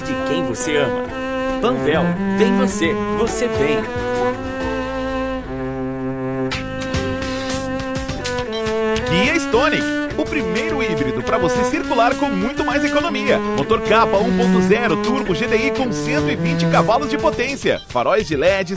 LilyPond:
\new Staff \with { instrumentName = "cello" } { \time 4/4 \tempo 4 = 110 c'4 b4 c'4 c8 f8 | g4 gis4 a4 b4 | c'2 c2 | c'2. b8 a8~ |
a8 b8 cis'8 d'4 a4.~ | a8 b4 cis'4. d'4 | gis4 a4 fis4 gis4 | a4 d4 e4 a4 | }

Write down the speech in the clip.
de quem você ama. Panvel, bem você, você bem. Kia Stonic. O primeiro híbrido para você circular com muito mais economia. Motor capa 1.0 turbo GDI com 120 cavalos de potência. Faróis de LED,